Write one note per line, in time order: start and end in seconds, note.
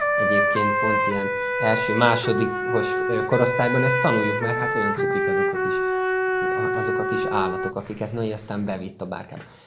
0.00 0.55 D5
0.55 1.11 C5
1.11 2.22 B4
2.23 3.30 F#4
3.30 4.40 B4
4.40 4.96 A4
4.98 5.54 G4
5.54 7.76 F#4